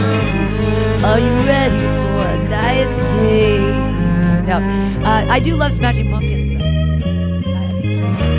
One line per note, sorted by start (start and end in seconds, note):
0.00 0.25 A3
0.28 0.50 G3
0.50 0.99 A3
0.99 1.46 B3
1.46 2.44 C4
2.47 3.42 B3
3.42 3.91 C4
3.95 4.44 F3
4.44 4.93 G3
4.93 5.42 C3